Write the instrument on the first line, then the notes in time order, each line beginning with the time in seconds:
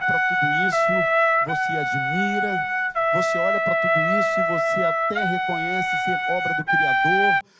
trumpet
0.00 F#5
0.71 E5
1.47 F#5
2.94 E5
5.14 F#5
6.67 G5